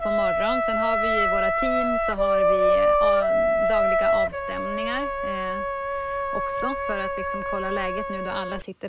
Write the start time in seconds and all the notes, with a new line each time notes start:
0.00 E5
2.16 D5
3.21 E5
4.31 C#5